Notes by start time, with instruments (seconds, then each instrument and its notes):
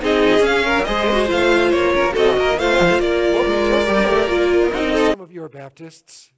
0.00 cello C4, viola D#4, violin G#4 D#5
0.39 viola C#4, cello C#4, violin F5
0.64 violin A#4
0.84 cello G#3, viola G#4, violin C5 D#5
1.11 viola F#4
1.26 cello A3, viola F4, violin F5
1.71 cello A#3, violin C#5
1.94 cello C#4, violin A#4
2.04 cello A#3
2.12 cello C4, viola F#4, violin A4 D#5
2.37 cello A#3, violin A#4
2.58 cello A3, viola F4, violin C5 F5
2.79 cello F3
2.89 cello A3
2.98 cello A#3, violin A#4 D5
3.46 cello G#3
3.86 cello G3, viola G4
4.07 cello A3
4.27 cello A#3, viola F4
4.73 cello C4, viola D#4, violin D#5
4.92 violin A4